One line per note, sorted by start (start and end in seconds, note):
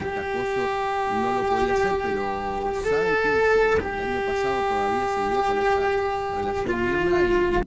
0.00 2.84 G4
2.84 3.79 A4
3.80 6.65 G4
6.67 7.62 F4